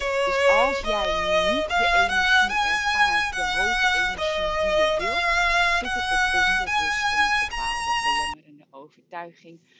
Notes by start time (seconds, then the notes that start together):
0.00 C#5
0.83 D#5
1.69 F5
2.08 F#5
2.49 G#5
3.32 F#5
4.17 D#5
4.99 F5
5.83 F#5
6.66 G#5
7.50 A#5